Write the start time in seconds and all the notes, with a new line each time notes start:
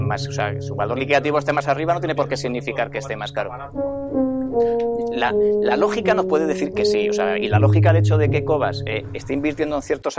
0.00 C#3
3.74 C#4
4.13 C4
4.52 A#3
5.28 G#3
6.01 F#3
6.73 G#3
7.50 G#2
8.26 C#3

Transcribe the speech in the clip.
más, o sea, su valor liquidativo esté más arriba no tiene por qué significar que esté más caro. La, la lógica nos puede decir que sí, o sea, y la lógica del hecho de que Cobas eh, esté invirtiendo en ciertos